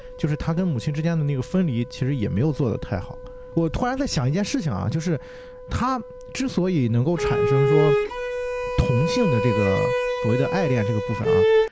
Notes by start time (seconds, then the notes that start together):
0.00 B4
7.16 G#4
8.09 B4
11.23 A4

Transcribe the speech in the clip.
就是他跟母亲之间的那个分离，其实也没有做得太好。我突然在想一件事情啊，就是他之所以能够产生说同性的这个所谓的爱恋这个部分啊，